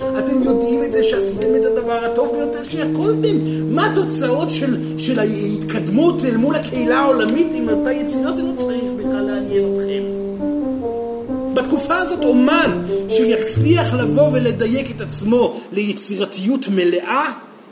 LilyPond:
\new Staff \with { instrumentName = "tuba" } { \time 4/4 \tempo 4 = 133 c'4 ais4 a8 g8 a4 | ais2 dis2~ | dis1~ | dis2. dis'4~ |
dis'4 d'4 c'4 b4 | c'4 g2 d'8 c'8 | ais4 c'4 cis'4 d'4 | f8 g8 a4 a,4 d4 | }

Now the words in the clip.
אתם יודעים את זה שעשיתם את הדבר הטוב ביותר שיכולתם. מה התוצאות של, של ההתקדמות אל מול הקהילה העולמית עם אותה יצירה? זה לא צריך בכלל לעניין אתכם. בתקופה הזאת אומן שיצליח לבוא ולדייק את עצמו ליצירתיות מלאה,